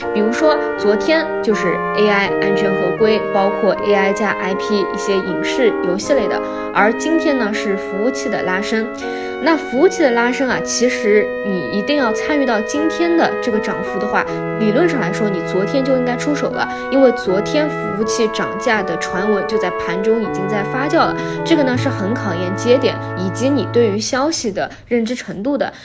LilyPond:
<<
  \new Staff \with { instrumentName = "trumpet" } { \time 4/4 \tempo 4 = 80 ais'2 d''4 dis''4 | cis''4 c''4 ais'2 | gis'4 dis''4 e''2 | fis''2 dis''2~ |
dis''2. e''4~ | e''2 fis''4 e''4 | cis''4 d''4 cis''8 b'4.~ | b'4 a'2. | }
  \new Staff \with { instrumentName = "horn" } { \time 4/4 f'4 g'4 gis'4 g'4 | ais'4 gis'2 g'4 | dis'4 gis'2. | fis'4 ais'4 b'2~ |
b'1~ | b'1 | a'1 | gis'4 e'2. | }
  \new Staff \with { instrumentName = "trombone" } { \time 4/4 d'4. dis'8 f'4 ais4 | dis'2 f'4 dis'8 cis'8 | c'4 dis'4 cis'2~ | cis'4 fis'2.~ |
fis'4 gis'4 a'8 fis'8 gis'4~ | gis'2 fis'4 gis'4 | e'4 fis'4 e'4 fis'4 | e'8 d'8 cis'2. | }
  \new Staff \with { instrumentName = "tuba" } { \time 4/4 ais8 a8 g4 f4 dis4 | g4 gis4 cis'4 dis'4 | gis4 c'4 cis'2 | ais4 fis4 b2 |
a4 gis4 b4 e4~ | e2 b4 e4 | a4 fis8 gis8 a4 d4 | e4 a,2. | }
>>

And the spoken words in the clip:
比如说昨天就是 AI 安全合规，包括 AI 加 IP 一些影视游戏类的，而今天呢是服务器的拉升。那服务器的拉升啊，其实你一定要参与到今天的这个涨幅的话，理论上来说，你昨天就应该出手了，因为昨天服务器涨价的传闻就在盘中已经在发酵了。这个呢是很考验节点以及你对于消息的认知程度的。